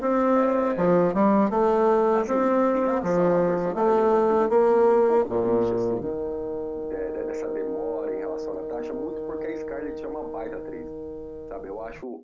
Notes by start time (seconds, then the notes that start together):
0.00 C4
0.76 F3
1.14 G3
1.50 A3
2.27 C4
3.02 F3
3.75 A3
4.49 A#3
5.28 A#2
6.00 D#3